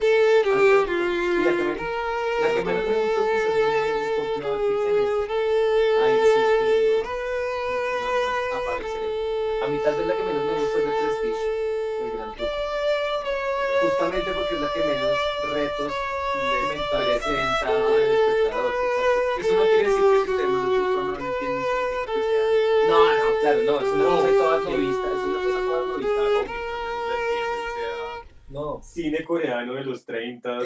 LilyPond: \new Staff \with { instrumentName = "violin" } { \time 4/4 \tempo 4 = 68 a'8 g'8 f'4 ais'4 a'4~ | a'4 gis'4 a'2 | b'2 a'2~ | a'2 d''4 cis''4 |
d''2 cis''4 d''8 e''8 | a'4 b'4 a'8 g'8 fis'4 | b'4 a'2 g'4 | fis'4. gis'8 ais'2 | }